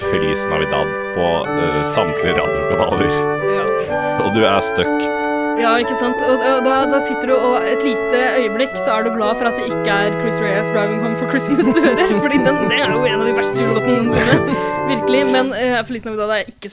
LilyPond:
<<
  \new Staff \with { instrumentName = "trumpet" } { \time 4/4 \tempo 4 = 124 d''2. fis''4 | e''2 d''2 | g''2 fis''4. g''8 | a''4. g''8 fis''4 e''4~ |
e''2. dis''4 | e''1 | c''4 d''4. c''8 b'4 | e''4 d''4 c''4 b'4 | }
  \new Staff \with { instrumentName = "horn" } { \time 4/4 b'2. d''4~ | d''4 cis''4 a'4 b'8 c''8 | d''4 a'2.~ | a'1~ |
a'2 cis''4 b'4~ | b'1 | a'4. g'8 a'8 fis'8 g'4~ | g'4 fis'8 g'8 a'8 fis'8 g'4 | }
  \new Staff \with { instrumentName = "trombone" } { \time 4/4 g'2. a'4~ | a'8 g'16 fis'16 g'4 fis'4 g'4 | d'4 e'4 d'2 | e'8. d'16 e'4 d'4 cis'4~ |
cis'2 fis'2 | gis'1 | e'4 d'2. | c'8 b8 a4 d'2 | }
  \new Staff \with { instrumentName = "tuba" } { \time 4/4 g2. d4 | a2 d4 g8 a8 | b4 cis'4 d'2 | cis'2 d'4 a4~ |
a2 fis4 b4 | e1 | a8 g8 fis8 e8 fis8 d8 g4 | c4 d8 e8 fis8 d8 g4 | }
>>